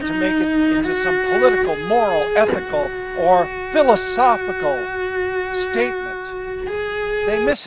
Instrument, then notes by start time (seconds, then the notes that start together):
cello
0.00 D#4
0.84 F#4
1.65 G#4
2.54 F#4
6.67 G#4